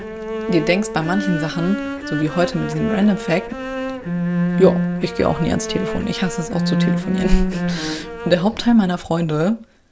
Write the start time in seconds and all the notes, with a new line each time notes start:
0.00 A3
1.03 D4
1.50 C#4
2.01 D4
2.28 C4
2.53 A#3
2.76 A3
3.02 A#3
3.50 C4
4.05 F3
5.01 A#3
5.52 A3
6.01 A#3
6.52 F3
7.02 F#3
7.53 F3
7.75 D#3
8.01 A#3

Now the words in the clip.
dir denkst bei manchen Sachen, so wie heute mit diesem Random Fact, ja, ich gehe auch nie ans Telefon. Ich hasse es auch zu telefonieren. Und der Hauptteil meiner Freunde